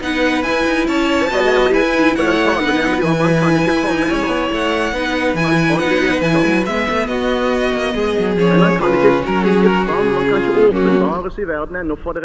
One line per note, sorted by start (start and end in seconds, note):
0.00 0.42 B3
0.00 0.43 D#4
0.00 0.87 B4
0.00 0.42 F#5
0.42 0.64 E4
0.42 1.30 E4
0.42 0.85 G#5
0.66 0.87 D#4
0.87 1.29 C#4
0.87 1.29 C#5
0.87 1.73 A5
1.29 1.72 B3
1.29 1.69 F#4
1.29 1.72 D#5
1.69 2.55 E4
1.69 2.14 E4
1.69 2.15 B4
1.69 2.15 G#5
2.15 2.58 A3
2.15 2.60 C#5
2.15 3.00 F#5
2.58 3.01 B3
2.58 3.02 D#4
2.58 4.08 B4
3.00 3.66 E3
3.00 4.94 E4
3.00 4.50 G#5
3.67 3.87 E4
3.87 4.08 D#4
4.08 4.26 C#4
4.08 4.93 C#5
4.26 4.47 B3
4.52 4.92 A3
4.52 5.35 F#5
4.92 5.34 B3
4.92 5.37 D#4
4.92 7.07 B4
5.34 5.76 E3
5.34 5.80 E4
5.34 5.78 G#5
5.78 6.21 B3
5.78 6.22 D#4
5.78 6.21 F#5
6.21 6.42 E3
6.21 6.65 E4
6.21 6.64 G#5
6.46 6.66 F#3
6.65 6.87 G#3
6.65 8.37 B3
6.65 7.07 E5
6.89 7.07 A3
7.07 7.71 B3
7.07 7.94 F#4
7.07 8.35 D#5
7.72 7.94 A#3
7.94 8.15 G#3
7.94 8.79 G#4
8.18 8.35 F#3
8.35 8.78 F3
8.35 10.51 C#4
8.35 8.80 C#5
8.79 9.23 C#3
8.79 9.22 F4
8.79 9.23 B4
9.22 9.87 F#3
9.22 10.29 F#4
9.22 9.43 A#4
9.43 9.64 G#4
9.64 9.86 A#4
9.86 10.71 C#3
9.86 10.72 G#4
10.30 10.71 F4
10.51 10.72 B3
10.71 11.13 F#3
10.71 11.14 A#3
10.71 11.13 C#4
10.71 11.17 F#4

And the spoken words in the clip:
Det er nemlig, Bibelen taler nemlig om han kan ikke komme ennå. Hans ånd er virksom, men han kan ikke stige fram, han kan ikke åpenbares i verden ennå, for det